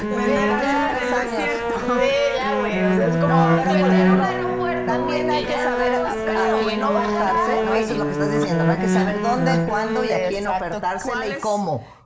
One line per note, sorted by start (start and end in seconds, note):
0.00 0.59 G#3
0.59 0.89 C#4
0.93 1.22 B3
1.22 1.80 A#3
1.80 2.10 B3
2.10 2.41 A#3
2.42 2.72 G#3
2.72 3.02 F#3
3.02 3.63 E3
3.63 4.21 F#3
4.21 5.42 B2
5.45 6.06 B3
6.09 6.67 A3
6.67 7.28 G#3
7.29 7.89 A3
7.89 8.48 D3
8.48 8.77 E3
8.77 9.07 F#3
9.10 9.37 G#3
9.37 9.68 E3
9.70 10.30 A3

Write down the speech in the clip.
Vender Sí, hace en tres años. Sí, ya, güey. O sea, es como No, pero vender ejemplo, un aeropuerto. también güey, hay que ya saber a, quién no ofertarse. jalar, no, eso es lo que estás diciendo. No hay que saber dónde, cuándo y a quién Exacto. Y ¿Cuál es- cómo.